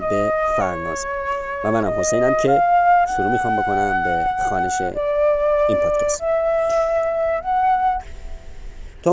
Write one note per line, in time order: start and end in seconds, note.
0.00 0.60 D#5
0.60 1.84 C#5
1.84 2.46 D#5
2.46 3.06 F5
3.06 4.91 F#5
4.94 6.17 D5
6.19 7.40 E5
7.40 8.02 F#5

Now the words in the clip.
به فرناز. و منم حسینم که شروع می‌خوام بکنم به خانش این پادکست. تا